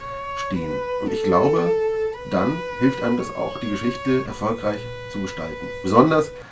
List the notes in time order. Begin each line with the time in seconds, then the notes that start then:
0.00 C#5
0.55 B4
1.07 A4
2.13 B4
3.19 C#5
4.29 B4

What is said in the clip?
stehen. Und ich glaube, dann hilft einem das auch, die Geschichte erfolgreich zu gestalten. Besonders